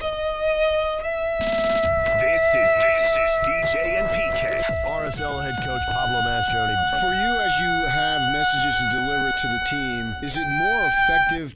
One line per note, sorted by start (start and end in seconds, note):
0.00 1.03 D#5
1.03 5.16 E5
5.16 10.33 F#5
10.34 11.38 G5